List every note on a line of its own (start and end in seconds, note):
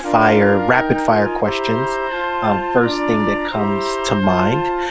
0.00 0.72 D4
0.00 0.70 F4
0.00 1.43 A#4
0.00 0.72 F5
0.72 1.07 D#4
0.72 1.44 D#4
0.72 1.07 G5
1.07 1.41 F4
1.07 1.42 G#5
1.42 2.11 E4
1.42 2.11 G4
1.42 2.81 C5
1.42 2.11 A#5
2.11 3.51 F4
2.11 2.81 F4
2.11 2.80 A5
2.80 3.51 D4
2.80 3.51 D5
2.80 4.20 A#5
3.51 4.20 E4
3.51 4.22 G4
3.51 4.90 C5
4.20 4.90 F4
4.20 4.90 A5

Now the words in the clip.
fire, rapid fire questions. Um, first thing that comes to mind.